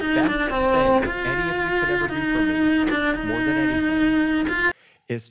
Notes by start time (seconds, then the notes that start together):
0.00 D#4
0.27 D4
0.50 C4
1.05 F4
2.08 D#4
2.90 D4
3.14 D#4
4.48 F4